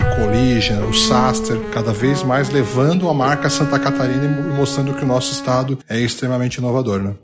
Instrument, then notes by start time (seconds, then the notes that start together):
double bass
0.00 B3
0.83 A3
1.61 G#3
2.02 F#3
2.42 G#3
3.27 C#4